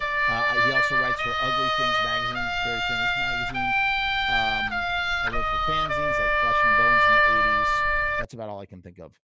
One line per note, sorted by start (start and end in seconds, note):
0.00 1.17 D5
1.17 2.35 D#5
2.35 3.52 F5
3.53 4.71 G5
4.71 5.29 F5
5.32 5.88 D#5
5.88 8.24 D5